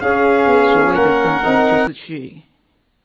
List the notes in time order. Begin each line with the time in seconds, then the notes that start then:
0.00 C#4 G#4 F5
0.45 B3
0.94 A#3 A#4 F#5
1.43 C4 D#4